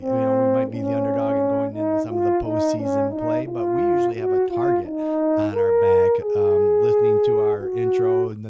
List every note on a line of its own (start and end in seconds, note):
0.00 0.69 C4
0.72 1.72 C#4
1.72 2.07 D#4
2.09 2.43 F4
2.43 2.77 D#4
2.77 3.09 C#4
3.09 3.44 D#4
3.46 4.15 F4
4.16 4.49 F#4
4.49 4.83 F4
4.84 5.52 D#4
5.52 6.21 A#4
6.21 7.59 G#4
7.60 8.29 F#4